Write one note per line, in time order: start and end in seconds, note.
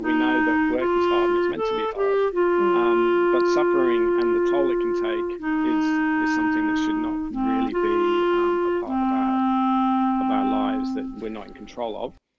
0.00 0.77 D#4
0.77 1.54 F4
1.55 1.93 A4
1.95 2.32 G4
2.32 5.39 F4
5.39 7.31 D#4
7.31 7.69 C4
7.71 8.85 F4
8.85 11.15 C4